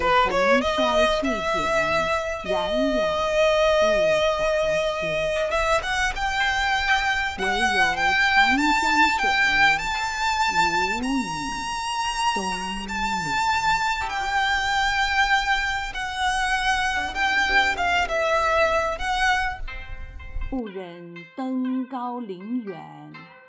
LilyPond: \new Staff \with { instrumentName = "violin" } { \time 4/4 \tempo 4 = 98 b'8 cis''8 dis''4 e''2 | dis''1~ | dis''4 e''8 fis''8 g''2 | fis''4 g''4 a''4 g''4 |
a''2 ais''2~ | ais''4 a''2 g''4~ | g''2 fis''2 | g''4 f''8 e''4. fis''4 | }